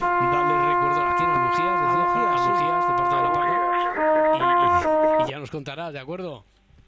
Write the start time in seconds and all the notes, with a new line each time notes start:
0.00 F4
3.96 D#4
4.39 F4
4.83 D#4